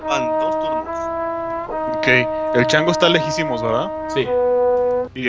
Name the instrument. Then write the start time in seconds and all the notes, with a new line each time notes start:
trombone
0.00 D#4
0.85 E4
1.71 D#4
4.23 B3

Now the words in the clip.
Van dos turnos. Ok. El chango está lejísimos, ¿verdad? Sí. Y